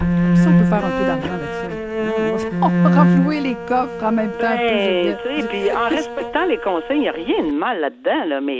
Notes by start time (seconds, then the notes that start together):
0.00 F3
0.80 C4
1.28 A#3
1.69 A3
2.51 F3
3.32 A#3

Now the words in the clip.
Ah, puis si on peut faire un peu d'argent avec ça, hein? on, va, renflouer les coffres en même temps. Ben, puis en respectant les consignes, il n'y a rien de mal là-dedans, là, mais